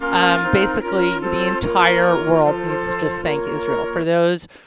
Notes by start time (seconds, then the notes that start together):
0.00 A#3 C#4 F4 A#4
0.41 C4 D#4
0.81 C#4 F4 A#4
1.21 C4 A4 C5
1.60 A#3 A#4 C#5
2.43 F3 A4 C5
3.22 A#3 A#4 C#5